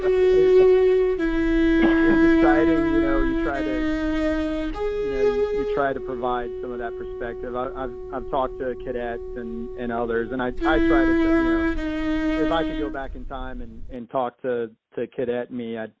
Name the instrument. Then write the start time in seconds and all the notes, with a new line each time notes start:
viola
0.00 F#4
1.18 E4
3.53 D#4
4.74 G#4
5.91 F#4
10.60 E4
11.75 D#4